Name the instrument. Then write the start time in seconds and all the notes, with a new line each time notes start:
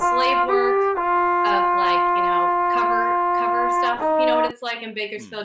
trombone
0.00 F4
0.47 G4
0.96 F4
4.00 D#4